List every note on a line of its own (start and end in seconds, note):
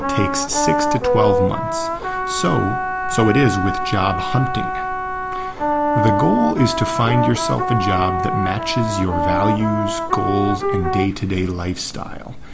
0.00 0.50 C#4
0.53 1.00 D4
1.00 1.51 B3
1.51 2.01 E4
2.03 5.56 F#4
5.59 6.55 D4
6.55 7.06 E4
7.08 7.33 D4
7.34 7.58 E4
7.58 8.56 F#4
8.56 9.06 E4
9.10 9.59 D4
9.59 10.09 E4
10.09 10.60 F#4
10.60 10.83 G4
10.83 11.08 F#4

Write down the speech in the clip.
takes 6 to 12 months. So, so it is with job hunting. The goal is to find yourself a job that matches your values, goals, and day to day lifestyle,